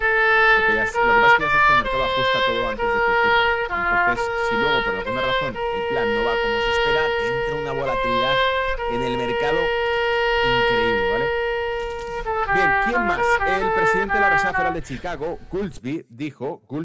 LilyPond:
\new Staff \with { instrumentName = "oboe" } { \time 4/4 \tempo 4 = 130 a'2 ais'4 d''4 | c''2 ais'2 | f'4 ais'2 c''4 | ais'1~ |
ais'4 c''2 ais'4~ | ais'1~ | ais'2~ ais'8 a'8 g'4 | f'8 ais'8 g'8 a'4 g'4 fis'8 | }